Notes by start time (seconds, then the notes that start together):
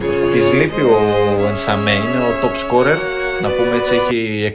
0.00 C#3 F4 G#4 C#5
0.68 G#3 G#4 C5 D#5
1.36 C#4 C#5 E5
2.74 A#3 F#4 F#5
3.43 B3 B4 D5